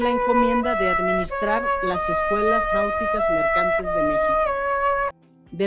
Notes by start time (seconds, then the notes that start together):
0.00 B4
0.62 E5
1.29 C#5
1.93 D#5
3.17 E5
3.83 D#5
4.46 C#5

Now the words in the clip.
la encomienda de administrar las escuelas náuticas mercantes de México. De